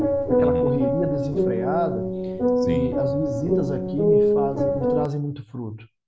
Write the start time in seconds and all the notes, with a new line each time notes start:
0.00 C#4
0.29 B3
0.79 C#4
1.35 F#3
2.39 B3
2.92 C#4
3.48 F#3
3.97 G#3
4.56 C#4
4.80 B3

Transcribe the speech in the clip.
Aquela Uhum. correria desenfreada e Sim. as visitas aqui me fazem, me trazem muito fruto.